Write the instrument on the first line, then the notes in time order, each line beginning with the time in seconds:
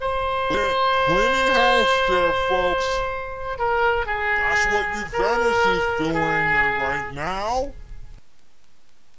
oboe
0.00 C5
3.58 A#4
4.06 G#4
5.13 A#4
6.14 G#4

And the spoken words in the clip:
cleaning house there, folks. That's what Juventus is doing right now.